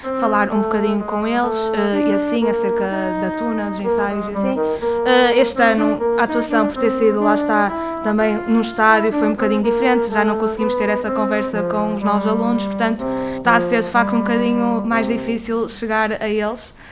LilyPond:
\new Staff \with { instrumentName = "bassoon" } { \time 4/4 \tempo 4 = 125 c'4 a4 gis4 a4 | d'4 ais4 dis'2 | ais8 gis8 g8 dis8 ais4. c'8 | d'8 ais8 dis'8 d'8 c'4 d'4 |
e'4 f'4. e'8 d'8 c'8 | ais4 a4 b4 c'4 | f4 g2 c4 | f4 g2 c4 | }